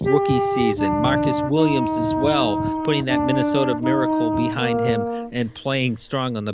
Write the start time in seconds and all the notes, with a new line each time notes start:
0.00 G4
0.75 D4
1.51 D#4
3.04 D4
3.80 D#4
4.55 A#3